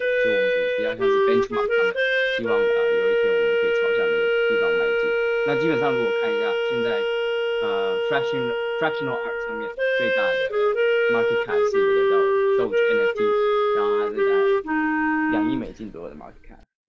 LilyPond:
\new Staff \with { instrumentName = "clarinet" } { \time 4/4 \tempo 4 = 123 b'2 g'4 gis'8 ais'8 | c''4 ais'2.~ | ais'1~ | ais'1~ |
ais'1 | c''4. gis'8 ais'4. gis'8 | g'2 ais'4 gis'4~ | gis'4 g'4 dis'2 | }